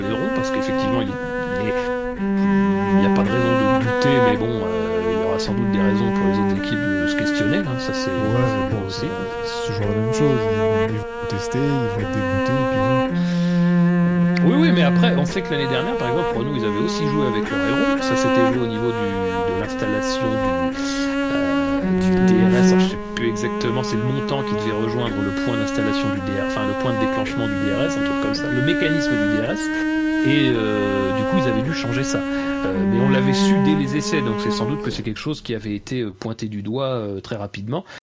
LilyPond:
\new Staff \with { instrumentName = "cello" } { \time 4/4 \tempo 4 = 55 c'4 b4 g4 c'8 b8 | a4 g4 d'4 c'4 | ais4 a4 ais4 c'4 | f2 ais4 gis4 |
cis'8 c'8 ais4 c'4 cis'4 | fis4 gis2 cis'4 | c'4 cis'4 d'4 dis'4 | c'4 cis'4 g4 gis4 | }